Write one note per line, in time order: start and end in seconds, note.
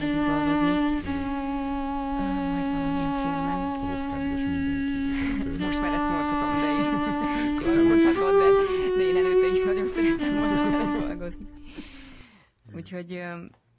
0.00 1.02 D4
1.05 5.59 C#4
5.59 7.62 D4
7.65 8.15 E4
8.15 8.65 G4
8.65 9.92 F#4
9.95 10.18 E4
10.18 11.20 D4